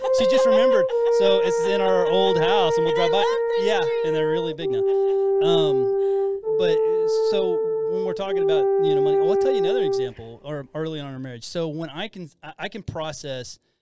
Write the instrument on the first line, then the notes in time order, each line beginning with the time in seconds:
horn
0.00 C5
0.90 A#4
4.60 G4
6.42 A4
8.27 G4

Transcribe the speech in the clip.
She just remembered. So it's in our old house, and we'll and drive by. yeah, trees. and they're really big now. Um, but so when we're talking about you know money, oh, I'll tell you another example. Or early on in our marriage, so when I can I can process